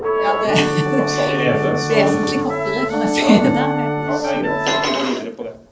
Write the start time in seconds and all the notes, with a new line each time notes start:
0.00 A3 E4 A4 C#5
0.46 D3 F#4 D5
2.03 D4
2.48 C#4 E4 E5
2.89 D4 F#5
3.36 D3
4.01 D4
4.23 G5
4.43 C#4 E4 A5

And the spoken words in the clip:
Da ja, det på plass allerede. Så... Vesentlig kortere, kan jeg si. Ja, ja. ja det er greit. Vi går videre på det.